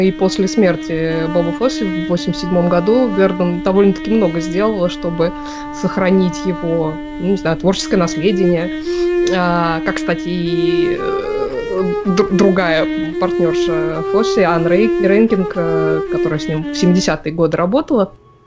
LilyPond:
\new Staff \with { instrumentName = "viola" } { \time 4/4 \tempo 4 = 112 dis'2 d'4 dis'4 | d'2. dis'4~ | dis'4 d'2.~ | d'2~ d'8 dis'4 f'8 |
dis'8 f'4 dis'2 f'8~ | f'8 g'8 gis'8 ais'8 gis'8 g'8 f'8 dis'8~ | dis'8 f'4. g'4 f'4~ | f'8 g'16 gis'16 g'4 f'8 dis'8 d'4 | }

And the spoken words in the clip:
и после смерти Боба Фосси в 87 году Верден довольно-таки много сделала, чтобы сохранить его, ну, не знаю, творческое наследие. А, как, кстати, и э, другая партнерша Фосси, Ан Рейнкинг, э, которая с ним в 70-е годы работала,